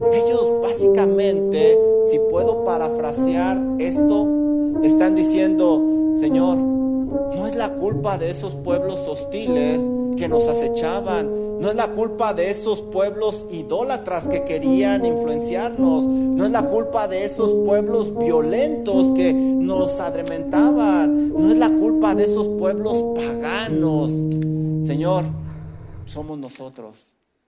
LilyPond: \new Staff \with { instrumentName = "tuba" } { \time 4/4 \tempo 4 = 76 ais4 g4 a4 ais4 | c'4 d'4 dis'2 | c'4 cis'4 cis4 cis'4 | b4 ais4 gis2~ |
gis2 cis'8 c'8 ais4 | c'4 cis'4 gis4 ais4 | c'4 cis'4 d'4 dis'4 | gis4 ais4 dis2 | }